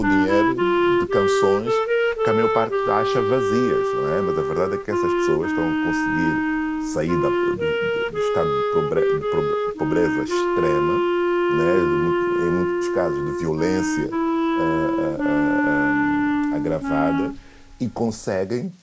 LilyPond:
\new Staff \with { instrumentName = "clarinet" } { \time 4/4 \tempo 4 = 111 d'8 e'8 f'4 g'4 a'8 ais'8 | a'4 g'2.~ | g'4 f'4 dis'2~ | dis'4 f'4 ais'4 gis'4~ |
gis'8 g'8 gis'4 dis'4 f'4~ | f'1~ | f'4 dis'4 e'2 | d'2. cis'4 | }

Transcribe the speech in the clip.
o dinheiro de canções que a maior parte acha vazias, não é? Mas a verdade é que essas pessoas estão a conseguir sair da, do, do, estado de, pobre, de, pobreza extrema, né? em muitos casos de violência uh, uh, agravada, e conseguem,